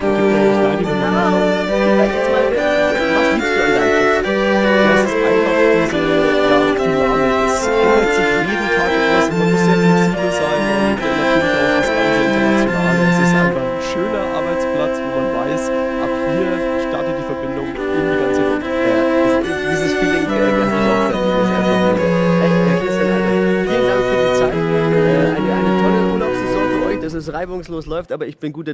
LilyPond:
<<
  \new Staff \with { instrumentName = "violin" } { \time 4/4 \tempo 4 = 71 g'4 d''2 g''4 | f''8 e''8 d''4 c''4 d''4 | e''4 f''4 g''4 a''4 | ais''4 g''2 a''4 |
g''1~ | g''2. fis''4 | e''4 dis''4 cis''2 | dis''4 gis'4 ais'4 b'4 | }
  \new Staff \with { instrumentName = "horn" } { \time 4/4 d'4 a'4 b'8 c''8 d''8 b'8 | a'4 b'4 a'4 g'4~ | g'4 a'4 ais'4 a'4 | d''4 c''2.~ |
c''1~ | c''4 g'4 c''4 fis'4 | b'8 ais'8 b'2 ais'4 | b'4 b4 fis'2 | }
  \new Staff \with { instrumentName = "cello" } { \time 4/4 ais4 d'4 g'4 d'8 e'8 | fis'4 g'8 fis'8 e'4 d'4 | c'4. f'4 e'8 f'4~ | f'4 e'8 d'8 e'4 f'4 |
e'1~ | e'4 d'4 e'4 d'4~ | d'8 cis'8 b4 gis'4 fis'4~ | fis'4 e'8 dis'8 cis'4 dis'4 | }
  \new Staff \with { instrumentName = "cello" } { \time 4/4 g4 fis4 g8 a8 b8 cis'8 | d'4 g4 a4 b4 | c'4 a8 d'8 ais8 c'8 f4 | ais8 g8 c'8 ais8 a8 g8 f4 |
c'1~ | c'4 b4 c'4 d'4 | g4 fis4 f4 fis4 | b,4 e4 fis4 b,4 | }
>>